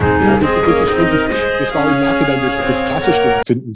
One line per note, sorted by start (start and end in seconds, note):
0.00 0.19 G#3
0.00 0.22 C4
0.00 0.41 D#4
0.00 0.42 G#4
0.19 0.41 G3
0.19 0.41 A#3
0.41 0.63 G#3
0.41 0.63 C4
0.41 1.08 G#4
0.41 1.69 D#5
0.66 0.87 A#3
0.66 0.87 C#4
0.87 1.31 C4
0.87 1.30 D#4
1.08 1.30 A#4
1.30 1.72 G#3
1.30 3.01 G#4
1.30 1.73 C5
1.69 2.58 C#4
1.69 3.43 C#5
1.69 2.99 F5
2.60 3.03 C4
3.00 3.43 A#3
3.00 3.43 A#4
3.00 3.43 F#5